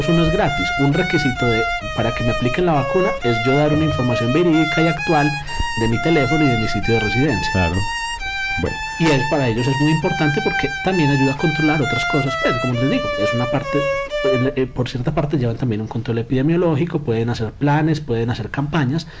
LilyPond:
\new Staff \with { instrumentName = "violin" } { \time 4/4 \tempo 4 = 132 dis''4 f''4 fis''4 f''4 | dis''2 cis''4 f''4 | dis''2 f''4 gis''4 | ais''4 f''2 g''4 |
a''4 ais''4 g''4 a''4~ | a''4 ais''4 g''2 | a''4 g''4 f''4 e''4 | d''2 cis''4 d''4 | }